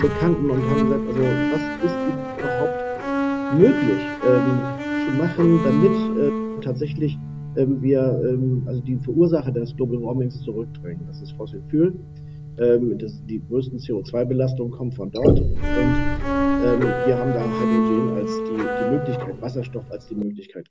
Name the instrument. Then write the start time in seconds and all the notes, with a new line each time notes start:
double bass
0.01 G#3
0.59 A3
1.22 D4
1.79 C4
2.39 B3
3.00 C#4
3.61 D4
4.19 C#4
4.78 D4
5.41 A3
6.60 D3
15.60 D4
16.21 C#4
16.83 B3
17.40 A3
18.61 B3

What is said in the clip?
Bekannten und haben gesagt, also was ist überhaupt möglich ähm, zu machen, damit äh, tatsächlich ähm, wir ähm, also die Verursacher des Global Warmings zurückdrängen. Das ist Fossil Fuel. Ähm, das, die größten CO2-Belastungen kommen von dort. Und ähm, wir haben da Hydrogen als die, die Möglichkeit, Wasserstoff als die Möglichkeit